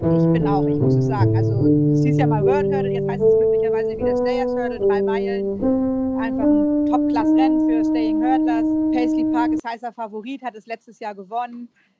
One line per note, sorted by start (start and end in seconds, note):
0.02 0.40 E3
0.40 0.80 D3
0.80 1.17 C3
1.17 1.57 A2
1.60 2.39 D3
2.39 3.19 G3
3.19 3.99 A3
4.00 4.79 B3
4.79 5.59 G3
5.61 6.40 C4
6.40 7.18 D4
7.18 9.58 D#4